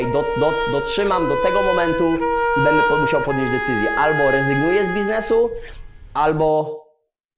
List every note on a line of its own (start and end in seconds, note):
0.00 1.09 A#4
1.11 2.20 B4
2.20 3.28 A#4
3.28 5.46 G#4